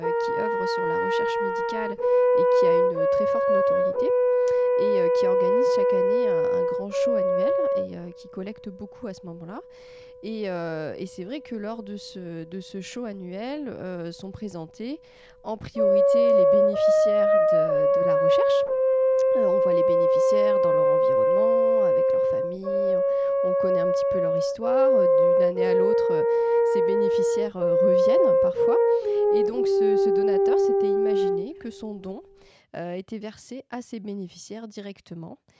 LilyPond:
\new Staff \with { instrumentName = "horn" } { \time 4/4 \tempo 4 = 61 ais'2 b'4 cis''4 | b'2. cis''4 | b'1~ | b'1 |
cis''4 dis''4 cis''4 c''4~ | c''2. cis''4~ | cis''4 c''4 ais'2 | c''4 ais'8 gis'8 g'2 | }